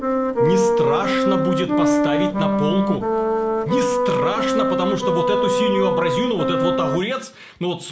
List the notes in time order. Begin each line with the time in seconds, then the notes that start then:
0.00 C4
0.34 A#3
1.01 C4
1.67 D4
2.32 G3
2.99 A3
3.67 B3
4.34 C4
4.99 B3
6.37 C4